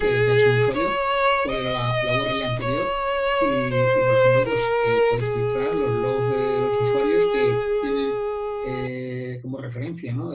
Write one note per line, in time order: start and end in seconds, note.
0.00 0.73 G#4
0.74 1.48 C#5
1.48 2.59 D#5
2.61 3.70 C#5
3.70 4.44 C5
4.44 5.19 A#4
5.19 8.88 G#4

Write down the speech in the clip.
que, ha hecho un usuario, cuál era la, URL anterior y, por ejemplo, pues eh, puedes filtrar los logs de los usuarios que tienen eh, como referencia, ¿no?